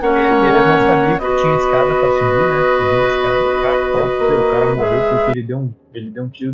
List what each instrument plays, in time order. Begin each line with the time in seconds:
0.00 bassoon A#3, clarinet C#4, oboe C#5, flute F#5
1.18 bassoon B3, clarinet F#4, oboe B4, flute D#5
4.18 bassoon A#3
4.76 bassoon G#3, clarinet G#4, flute E5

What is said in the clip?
Os caras são Eles não sabiam que tinha escada pra subir, né? Subir a escada e. Cara, fala pra você, o cara morreu porque ele deu um, ele deu um tiro